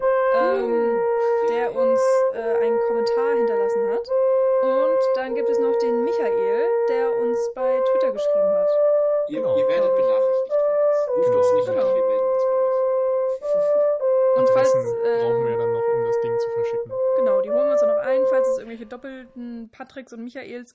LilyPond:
\new Staff \with { instrumentName = "horn" } { \time 4/4 \tempo 4 = 103 c''4 ais'2 c''4 | ais'2. c''4~ | c''4 ais'2.~ | ais'4 c''4 d''2 |
c''2 d''4 b'4 | c''2. d''4 | c''4. ais'2~ ais'8~ | ais'4 c''4 d''4 c''4 | }